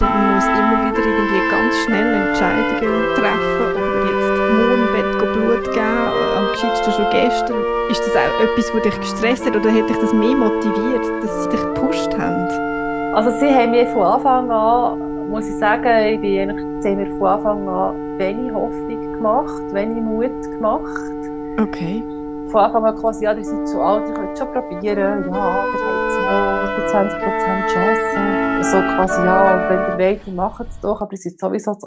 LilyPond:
<<
  \new Staff \with { instrumentName = "flute" } { \time 4/4 \tempo 4 = 64 a'4 c''4 f''4 e''4 | d''2 dis''4 f''4 | d''2 cis''2 | d''8 e''8 f''2 fis''4~ |
fis''1~ | fis''1~ | fis''1 | e''2. d''4 | }
  \new Staff \with { instrumentName = "oboe" } { \time 4/4 e'4 a'4. b'8 c''4 | b'2 c''2 | ais'2 a'2~ | a'1~ |
a'1~ | a'1~ | a'2. b'4~ | b'4 a'4. g'8 fis'4 | }
  \new Staff \with { instrumentName = "clarinet" } { \time 4/4 c'4 e'4 d'4 g'4~ | g'2. f'4~ | f'2 e'2 | d'1~ |
d'1~ | d'1~ | d'1~ | d'2 cis'4 a4 | }
  \new Staff \with { instrumentName = "bassoon" } { \time 4/4 a2 d4 e8 f8 | g2 c'8 ais8 a4 | ais4. g8 a2 | f8 e8 d2.~ |
d1~ | d1~ | d4 d'4. cis'8 b8 a8 | g8 e8 a4 a,4 d4 | }
>>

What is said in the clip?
und man muss immer wieder irgendwie ganz schnell Entscheidungen treffen, ob man jetzt morgen Blut geben will, am gescheitsten schon gestern, ist das auch etwas, was dich gestresst hat oder hat dich das mehr motiviert, dass sie dich gepusht haben? Also sie haben mir von Anfang an, muss ich sagen, ich bin eigentlich, sie haben mir von Anfang an wenig Hoffnung gemacht, wenig Mut gemacht. Okay. Von Anfang an quasi, ja, ihr seid zu alt, ihr könnt schon probieren, ja, ihr habt so 20% Chancen. So quasi, ja, wenn ihr wollt, dann macht es doch, aber ihr seid sowieso zu